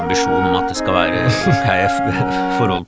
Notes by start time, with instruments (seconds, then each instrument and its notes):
0.00 bassoon A#3, clarinet C#4, oboe A#4, flute F#5
0.71 bassoon C4, clarinet D#4, oboe G#4, flute D#5
1.40 clarinet C#4, bassoon C#4, flute F5
2.10 bassoon F#3, oboe A#4, flute F#5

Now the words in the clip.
ambisjon om at det skal være ok forhold